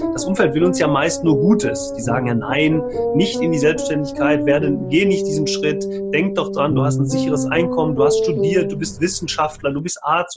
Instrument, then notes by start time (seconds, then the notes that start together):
tuba
0.00 E4
0.18 C#4
0.37 A#3
0.60 C4
0.83 C#4
1.24 G#3
1.62 C#4
2.05 C#3
2.47 C#4
2.71 B3
2.94 A#3
3.32 B3
3.75 C#4
4.15 D4
4.58 F#3
5.00 G3
6.69 C3
7.09 C4
7.53 B3
7.95 A3
8.36 G3